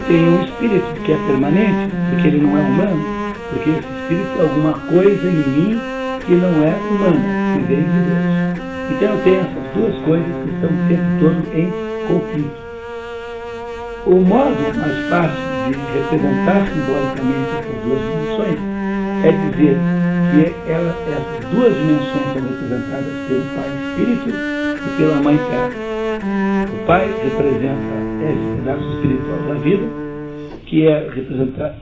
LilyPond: \new Staff \with { instrumentName = "cello" } { \time 4/4 \tempo 4 = 63 c'8 ais8 gis8 g8 f8 g8 gis8 ais8 | c'4 cis'4 c'8 ais8 gis8 g8 | f4 c'4 c4 f4 | a4 ais2 a8 d'8 |
c'8 ais8 g8 c'8 ais8 a4 g8~ | g8 f4 ais4 c'4 cis'8~ | cis'4. d'8 cis'8 b8 a8 g8 | a4 a,4 d2 | }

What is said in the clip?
tenho um espírito que é permanente, porque ele não é humano, porque esse espírito é alguma coisa em mim que não é humana, que vem de Deus. Então eu tenho essas duas coisas que estão o tempo todo em conflito. O modo mais fácil de representar simbolicamente essas duas dimensões é dizer que ela, essas duas dimensões são representadas pelo Pai Espírito e pela Mãe Terra. O Pai representa esse pedaço espiritual da vida, que é, representado,